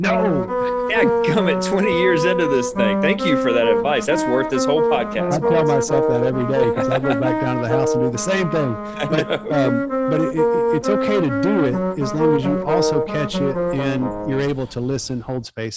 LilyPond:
\new Staff \with { instrumentName = "bassoon" } { \time 4/4 \tempo 4 = 133 fis4 b4 ais4 fis4 | b2 g4 c'4 | ais8 gis8 dis'4 c'8 ais8 gis8 f8 | ais4 dis4 gis8 ais8 c'8 cis'8 |
dis'4 dis4 gis2~ | gis4 cis'4 c'4 ais4 | c'4 cis'4 fis8 gis8 ais8 fis8 | dis4 gis8 fis8 f8 cis8 gis,4 | }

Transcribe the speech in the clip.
No. yeah, come at 20 years into this thing. Thank you for that advice. That's worth this whole podcast. I tell myself that every day because I go back down to the house and do the same thing. But um, but it, it, it's okay to do it as long as yeah. you also catch it and you're able to listen, hold space.